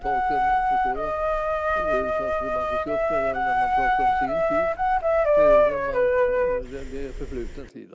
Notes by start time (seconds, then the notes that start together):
0.00 F#5
0.95 D#5
2.85 E5
3.33 F#5
4.27 E5
4.76 F#5
5.01 E5
5.24 D5
5.70 C#5
5.93 B4